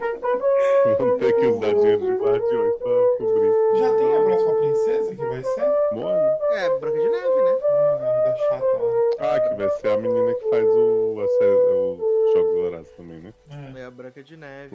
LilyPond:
\new Staff \with { instrumentName = "horn" } { \time 4/4 \tempo 4 = 150 ais'8 b'8 cis''4. b'8 ais'4 | gis'4 fis'8 gis'8 ais'4 b'4 | a'1~ | a'4 ais'8 c''8 d''4 dis''4 |
d''8 c''8 ais'4 c''4 d''4 | dis''4 d''8 c''8 ais'4 dis''4 | d''8 c''8 b'4 a'2 | b'2 a'2 | }